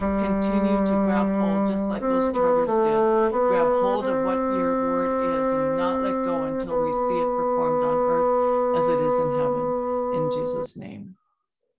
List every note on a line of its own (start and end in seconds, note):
0.00 1.99 G3
1.99 2.32 C4
2.32 2.66 B3
2.66 3.31 A3
3.31 3.98 B3
4.00 6.67 C4
6.67 10.66 B3